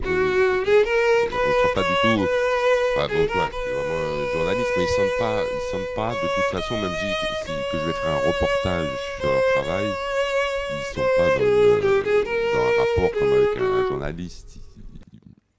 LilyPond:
\new Staff \with { instrumentName = "violin" } { \time 4/4 \tempo 4 = 137 fis'4. gis'8 ais'4 b'4 | cis''4 b'2 gis'8 ais'8 | b'1~ | b'2 cis''4 dis''4~ |
dis''4 cis''2.~ | cis''4 c''4 cis''2~ | cis''4 c''4 gis'4 g'8 gis'8 | ais'2 gis'4 fis'4 | }